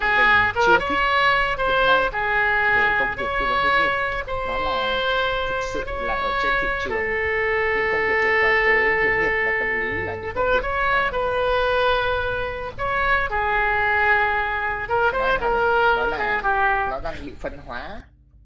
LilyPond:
\new Staff \with { instrumentName = "oboe" } { \time 4/4 \tempo 4 = 113 gis'4 ais'8 cis''4. c''4 | gis'2 cis''2 | c''2. cis''4~ | cis''4 a'2.~ |
a'2.~ a'8 b'8 | cis''4 b'2. | cis''4 gis'2. | ais'8 c''8 ais'4. gis'8 g'4 | }